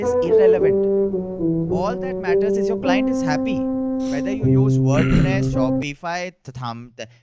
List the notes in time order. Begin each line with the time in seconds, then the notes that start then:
0.02 B3
0.28 A3
0.59 G3
1.11 F#3
1.39 E3
1.69 F#3
2.25 G3
2.83 C4
4.42 C3
5.53 C4